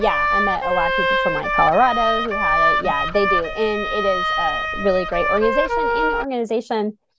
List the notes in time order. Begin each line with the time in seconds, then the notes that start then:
0.00 D5
0.61 C5
1.43 D5
1.71 D#5
2.29 D5
2.83 D#5
3.13 D5
3.43 D#5
5.12 D5
5.40 C5
5.68 A#4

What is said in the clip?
Yeah, I met a lot of people from like Colorado who had it. Yeah, they do, and it is a really great organization. And the organization